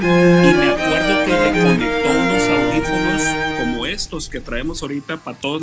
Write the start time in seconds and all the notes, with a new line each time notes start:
0.00 F3 F4 C5 G#5
0.51 C#4 D5
0.76 C4 D#4 D#5 G5
1.01 A#3 D5
1.26 G#3 C5 F5
1.53 F3 G#4 G5
1.65 G#5
1.78 A#3 A#4 F5
2.03 C4
2.30 A#2 D4
2.81 D#3 D#4 G5